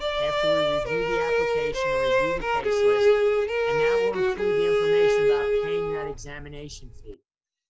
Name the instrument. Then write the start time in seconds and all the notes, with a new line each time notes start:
violin
0.00 D5
0.85 A#4
1.74 C5
2.41 A#4
2.63 G#4
3.47 A#4
4.14 F#4
4.37 G#4